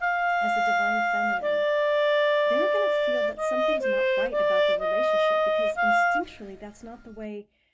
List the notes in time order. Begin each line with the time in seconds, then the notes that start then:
0.00 F5
1.41 D5
3.36 D#5
3.80 C5
4.31 D5
4.78 D#5
5.75 F5